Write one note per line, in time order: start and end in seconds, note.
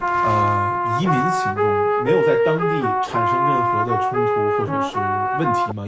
0.00 1.04 F4
1.06 1.56 F#4
1.56 2.05 G#4
2.05 2.57 A#4
2.59 2.82 G#4
2.82 3.08 F#4
3.13 3.87 F4
3.87 4.13 F#4
4.13 4.65 G#4
4.66 4.92 C#4
4.93 5.42 F#4
5.42 5.68 F4